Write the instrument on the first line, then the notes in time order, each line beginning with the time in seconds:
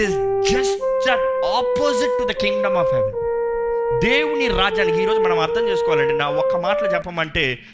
horn
0.02 G4
0.79 C5
1.55 B4
2.35 C5
3.12 A#4
4.68 A4
5.44 A#4
6.25 C5
6.63 D5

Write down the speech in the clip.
is just at opposite to the kingdom of heaven దేవుని రాజ్యానికి ఈరోజు మనం అర్థం చేసుకోవాలండి నా ఒక్క మాటలు చెప్పమంటే